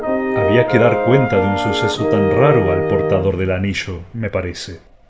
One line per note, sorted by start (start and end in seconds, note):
0.00 0.38 C4
0.00 1.29 D#4
0.00 0.65 G4
0.00 0.66 D#5
0.38 0.68 A#3
0.65 1.32 G#3
0.65 1.30 C5
0.65 1.96 F5
1.32 1.94 A#3
1.32 1.97 D4
1.32 1.65 A#4
1.65 1.97 G#4
1.94 3.24 D#3
1.94 3.28 A#3
1.94 3.28 G4
1.94 3.25 D#5